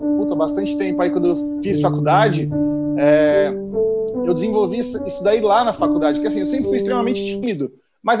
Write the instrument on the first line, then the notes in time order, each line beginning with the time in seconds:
tuba
0.00 D4
1.68 D3
2.51 D4
3.31 G3
3.72 A3
4.14 B3
4.96 C#4
5.79 D4
6.62 G3